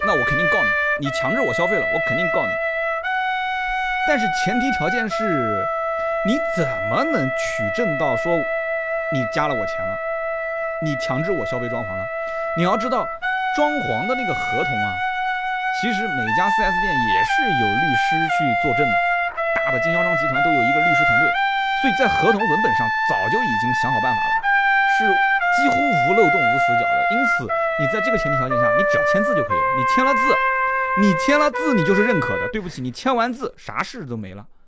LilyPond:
\new Staff \with { instrumentName = "trumpet" } { \time 4/4 \tempo 4 = 59 d''4 e''2 fis''4~ | fis''4 e''2.~ | e''1~ | e''4 fis''2. |
a''4 g''4 f''4 e''4 | f''4 g''4 a''2 | g''4 f''2 e''4 | d''4 c''2 b'4 | }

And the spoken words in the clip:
那我肯定告你，你强制我消费了，我肯定告你。但是前提条件是，你怎么能取证到说你加了我钱了，你强制我消费装潢了？你要知道，装潢的那个合同啊，其实每家 4S 店也是有律师去作证的，大的经销商集团都有一个律师团队，所以在合同文本上早就已经想好办法了，是。几乎无漏洞、无死角的，因此你在这个前提条件下，你只要签字就可以了。你签了字，你签了字，你就是认可的。对不起，你签完字，啥事都没了，